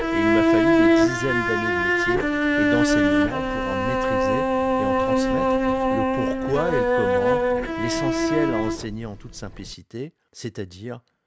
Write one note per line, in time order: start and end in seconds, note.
0.00 1.07 E4
1.07 2.16 F4
2.21 3.30 D4
3.30 6.55 C4
6.55 7.64 B3
7.65 8.74 E4